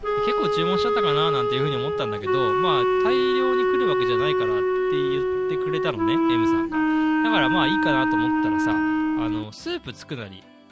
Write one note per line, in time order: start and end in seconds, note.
0.02 2.23 G#4
2.23 5.93 F#4
5.95 6.68 E4
6.68 9.43 D#4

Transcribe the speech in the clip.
結構注文しちゃったかななんていう風に思ったんだけど、まあ、大量に来るわけじゃないからって言ってくれたのね M さんが。だからまあいいかなと思ったらさあのスープつくなり